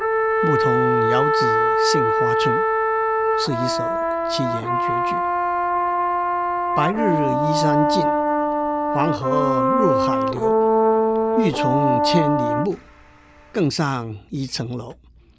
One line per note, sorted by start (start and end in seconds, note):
0.00 3.46 A4
3.47 4.62 E4
4.63 6.93 F4
6.94 9.20 D4
9.20 10.35 C4
10.37 11.53 A3
11.54 12.69 D4